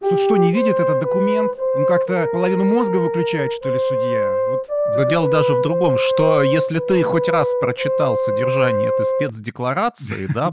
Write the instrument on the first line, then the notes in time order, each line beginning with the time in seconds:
horn
0.01 G4
0.53 C5
1.03 B4
1.58 C5
2.07 A#4
3.61 C5
4.68 D5
5.18 B4
5.67 C5
6.75 B4
7.77 C5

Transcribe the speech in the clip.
Суд что, не видит этот документ? Он как-то половину мозга выключает, что ли, судья? Вот. Да дело даже в другом, что если ты хоть раз прочитал содержание этой спецдекларации, да,